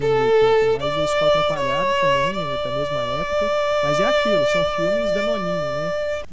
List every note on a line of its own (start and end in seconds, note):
0.01 0.79 A4
0.79 1.56 D5
1.56 2.33 C#5
2.33 6.23 D5